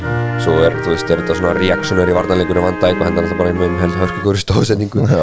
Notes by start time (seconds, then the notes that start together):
0.00 A#2 D4 F4 A#4
0.72 D#3 D#4 G4
1.08 F3 G#4
1.41 G3 A#4
1.81 D#3
2.11 G#3 G#4 C5
2.85 G3
3.55 F3 F4 C#5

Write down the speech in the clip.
Svo er, þú veist, er þetta svona reaksjónur í varnarleikunum Van Dijk og hendur alltaf bara með um held hörkugóri stóðsendingu